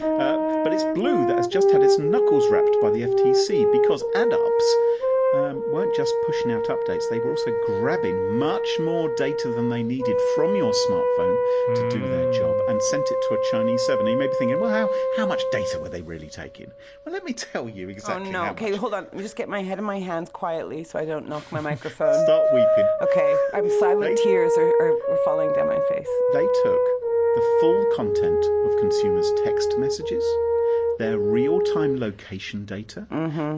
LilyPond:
\new Staff \with { instrumentName = "horn" } { \time 4/4 \tempo 4 = 60 dis'4 f'8 g'8 gis'4 g'8 gis'8 | ais'4 c''8 ais'2~ ais'8~ | ais'2 b'2 | c''1 |
cis''1~ | cis''2 dis''4 cis''8 gis'8 | ais'4 cis''4 b'4 ais'4 | gis'2 ais'4 gis'4 | }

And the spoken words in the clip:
uh, but it's Blue that has just had its knuckles rapped by the FTC because AdUps um, weren't just pushing out updates; they were also grabbing much more data than they needed from your smartphone to do their job and sent it to a Chinese server. And you may be thinking, well, how how much data were they really taking? Well, let me tell you exactly. Oh exactly. no. how Okay, much. hold on. Let me just get my head in my hands quietly so I don't knock my microphone. Start weeping. Okay, I'm silent. They- Tears are, are falling down my face. they took the full content of consumers' text messages, their real time location data, Mm-hmm.